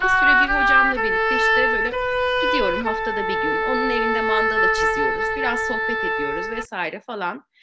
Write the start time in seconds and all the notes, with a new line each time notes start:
0.00 F#4
0.47 G4
0.96 A4
1.91 B4
2.84 A4